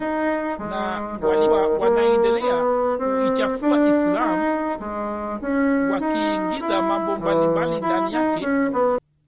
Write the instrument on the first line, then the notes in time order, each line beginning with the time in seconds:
bassoon
0.00 D#4
0.58 G#3
1.21 D#3
1.80 A#3
2.39 B3
2.98 C4
3.61 D4
4.18 D#4
4.79 G#3
5.41 C#4
5.99 D#4
6.60 E4
7.19 E3
7.81 E4
8.12 D#4
8.40 C#4
8.72 B3